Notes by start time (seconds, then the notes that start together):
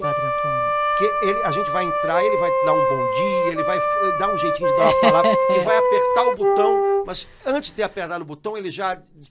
0.00 D5
2.11 C5
3.54 D5
4.60 C5
5.65 B4
6.37 G4